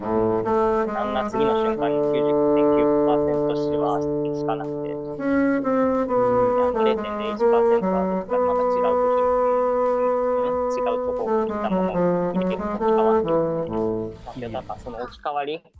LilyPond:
\new Staff \with { instrumentName = "bassoon" } { \time 4/4 \tempo 4 = 136 a,4 a4 gis4 a4 | d1~ | d2.~ d8. cis'16~ | cis'8. c'4 b4. a8 gis16~ |
gis8. ais4 fis4 b4~ b16~ | b1~ | b4. a8 gis8 fis8 f4 | fis8 gis8 a4 e4 a,4 | }